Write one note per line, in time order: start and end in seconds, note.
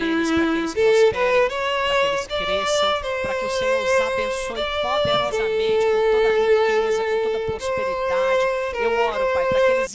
0.00 0.74 E4
0.75 1.13 A4
1.13 1.49 B4
1.49 2.25 C#5
2.29 3.02 D5
3.02 4.54 C5
4.55 5.31 D5
5.31 7.59 A4
7.59 8.73 C5
8.73 9.11 A#4
9.13 9.87 C5